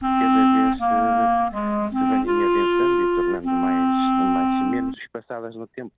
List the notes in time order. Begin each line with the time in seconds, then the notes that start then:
0.01 C4
0.78 A#3
1.51 G#3
1.92 C4
2.24 F4
3.43 C4